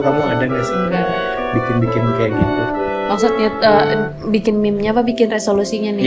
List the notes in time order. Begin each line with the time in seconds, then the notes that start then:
0.00 D4 A4 F#5
0.46 C#4 G4 A#4 E5
0.67 B3 B4
0.90 A#3 F#4 C#5 F#5
1.36 B3 D5
1.59 B4
1.80 C#4 E4 A4 E5
2.04 G4
2.26 D4 F#4 F#5
2.73 G3 B4 E5
3.17 A3 C#4 A4
3.64 D3 A3 F#5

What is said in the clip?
Kamu ada nggak sih? Enggak. bikin-bikin kayak gitu Maksudnya uh, bikin meme-nya apa bikin resolusinya nih?